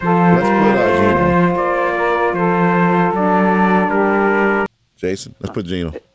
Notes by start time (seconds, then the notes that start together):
0.00 F3 F4 A4 C5
0.39 G3 A#4
0.76 A3 C5
1.19 F3
1.55 A#3 D5
1.96 A#4
2.33 F3 A4 C5
3.11 F#3 D4 D5
3.88 G3 G4 A#4